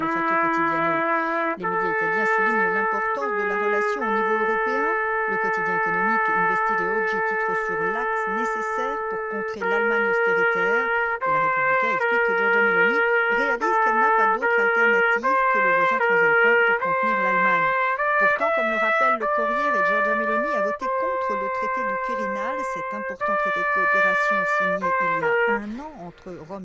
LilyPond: \new Staff \with { instrumentName = "trumpet" } { \time 4/4 \tempo 4 = 75 e'2 a'2 | gis'4 a'2.~ | a'1 | ais'2 c''4 ais'4~ |
ais'4 a'4 ais'4 c''4 | ais'4 c''4. d''8 e''4 | d''2 c''2~ | c''4 d''2 c''8 ais'8 | }